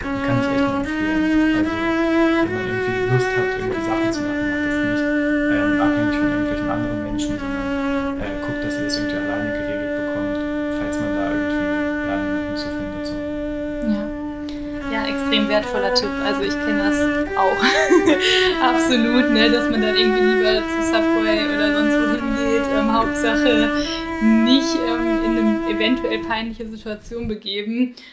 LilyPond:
\new Staff \with { instrumentName = "cello" } { \time 4/4 \tempo 4 = 73 cis'4 dis'4 e'4 fis'4~ | fis'8 e'8 d'2.~ | d'4 cis'4 d'2~ | d'1~ |
d'2 cis'4 b8 cis'8 | d'4 g'4 fis'8 e'8 d'4 | fis'4 e'4 d'4 cis'4 | d'4 e'2. | }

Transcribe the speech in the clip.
Und kann ich echt nur empfehlen. Also, wenn man irgendwie Lust hat, irgendwie Sachen zu machen, macht das nicht ähm, abhängig von irgendwelchen anderen Menschen, sondern äh, guckt, dass ihr das irgendwie alleine geregelt bekommt, falls man da irgendwie ja, niemanden zu findet. So. Ja. Ja, extrem wertvoller Tipp. Also ich kenne das auch absolut, ne, dass man dann irgendwie lieber zu Subway oder sonst wo hingeht. Ähm, Hauptsache nicht ähm, in eine eventuell peinliche Situation begeben.